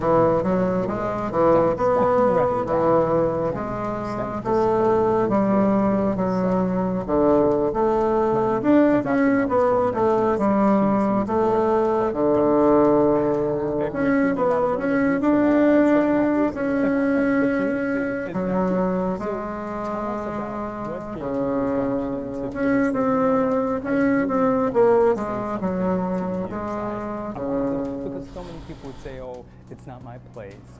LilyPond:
\new Staff \with { instrumentName = "bassoon" } { \time 4/4 \tempo 4 = 68 e8 fis8 gis8 e8 b4 e4 | gis4 a4 g4 fis4 | d8. a4 d'8 cis'8 b8 a8 g16~ | g8. a4 d2 cis'16~ |
cis'16 b8 cis'8 d'4. cis'4~ cis'16~ | cis'8. fis4 gis2~ gis16 | cis4. cis'8 c'4 cis'8 c'8 | ais8 gis8 fis4 gis4 cis4 | }